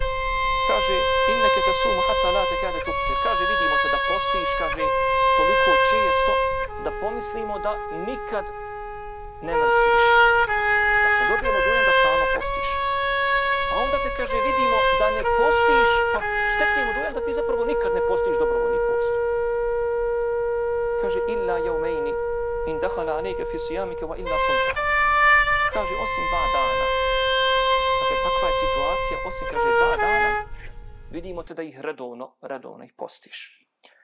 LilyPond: \new Staff \with { instrumentName = "oboe" } { \time 4/4 \tempo 4 = 63 c''2. cis''4~ | cis''4 c''2 gis'4~ | gis'2 ais'4 gis'4 | c''4 cis''2 c''4 |
ais'4 gis'4 ais'2~ | ais'1~ | ais'4. c''8 d''4 c''4~ | c''2. ais'8 gis'8 | }